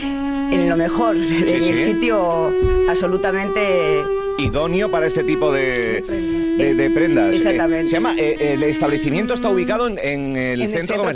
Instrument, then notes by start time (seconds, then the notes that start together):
viola
0.00 C#4
0.75 E4
2.31 F#4
3.02 G4
4.58 F#4
6.08 E4
8.35 D#4
9.11 B3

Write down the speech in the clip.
en lo mejor, en el sí. sitio absolutamente idóneo para este tipo de, De prendas. de- prendas. exactamente. Eh, se llama, eh, el establecimiento está ubicado en, en el, En el centro, centro